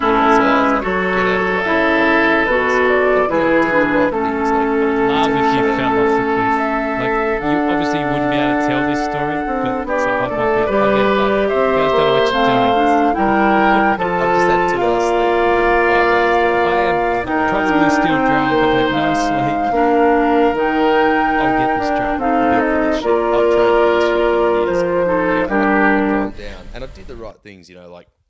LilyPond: <<
  \new Staff \with { instrumentName = "flute" } { \time 4/4 \tempo 4 = 73 a'8 b'8 cis''4 e''4 b'8 d''8 | b'4 a'2. | e''4 fis''2. | d''2 e''4 f''4 |
g''4 a''4 f''2~ | f''4 g''2 f''4~ | f''4 g''2 f''8 dis''8 | d''2 c''4 ais'4 | }
  \new Staff \with { instrumentName = "oboe" } { \time 4/4 e'4 a'2. | gis'4 a'2.~ | a'1 | g'8 a'8 b'4 c''2 |
ais'4 a'4 d''2~ | d''4 ais'4 c''2 | ais'2. a'4 | ais'2~ ais'8 a'8 g'4 | }
  \new Staff \with { instrumentName = "clarinet" } { \time 4/4 cis'4 fis'4 e'4 fis'4 | e'8 d'8 cis'2.~ | cis'4 d'2.~ | d'4 g'2 c'8 d'8 |
e'4 f'2.~ | f'4 dis'2. | d'4 dis'4. d'8 dis'4 | f'2~ f'8 dis'8 d'4 | }
  \new Staff \with { instrumentName = "bassoon" } { \time 4/4 a8 gis8 fis4 cis4 b,4 | e4 a2.~ | a4 d'2~ d'8 c'8 | b8 a8 g4 c'8 ais8 a4 |
g4 f4 ais2~ | ais4 dis'8 d'8 c'8 ais8 gis4 | ais4 dis4 dis'8 d'8 c'4 | ais2 f4 g4 | }
>>